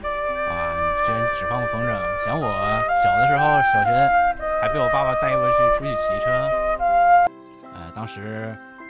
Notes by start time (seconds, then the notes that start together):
0.02 D5
2.40 D#5
2.88 F5
3.37 G5
3.84 F5
4.38 D#5
5.30 D5
5.81 D#5
6.78 F5